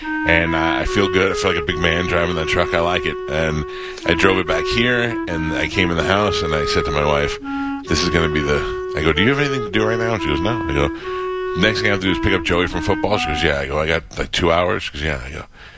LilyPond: \new Staff \with { instrumentName = "clarinet" } { \time 4/4 \tempo 4 = 142 dis'4 e'4 fis'4 gis'4 | fis'1~ | fis'4. e'4 fis'4. | e'8 dis'4 e'8 fis'8 gis'4.~ |
gis'4. cis'4 fis'4.~ | fis'4. a'8 gis'4 fis'4 | e'2 fis'2~ | fis'8 e'4 dis'16 cis'16 dis'4 b4 | }